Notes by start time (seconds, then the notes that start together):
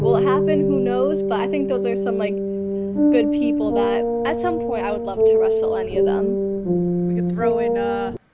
0.00 G3
2.95 D4
3.69 A#3
5.15 A3
5.93 G3
6.64 F3
7.39 A#3